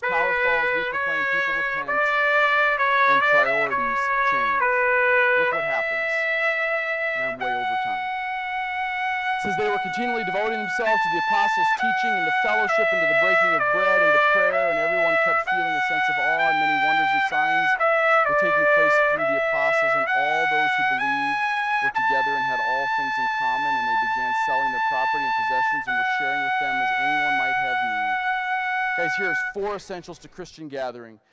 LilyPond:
\new Staff \with { instrumentName = "trumpet" } { \time 4/4 \tempo 4 = 65 b'4 cis''4 d''4 cis''8 d''16 e''16 | cis''4 b'4 e''2 | fis''2.~ fis''8. a''16~ | a''8. fis''4 e''4 d''4 e''16~ |
e''8. fis''4 g''4 fis''8 e''8 d''16~ | d''8. e''4 fis''4 gis''4 a''16~ | a''1 | fis''1 | }